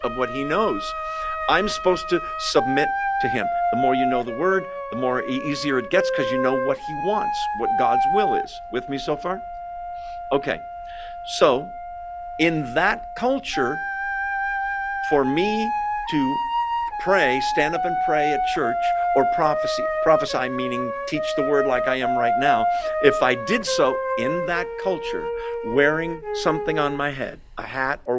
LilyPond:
\new Staff \with { instrumentName = "flute" } { \time 4/4 \tempo 4 = 71 dis''2. g''4 | f''4 cis''2 c''4 | gis''4 g''4 f''2~ | f''1 |
g''2 gis''4 ais''4 | gis''4 fis''4 f''4 dis''4 | cis''4 dis''4 f''4 dis''8 cis''8 | c''4 ais'2 gis'4 | }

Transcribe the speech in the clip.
of what he knows. I'm supposed to submit to him. The more you know the word, the more easier it gets because you know what he wants, what God's will is. With me so far? Okay. So, in that culture, for me to pray, stand up and pray at church, or prophecy, prophesy meaning teach the word like I am right now, if I did so in that culture, wearing something on my head, a hat or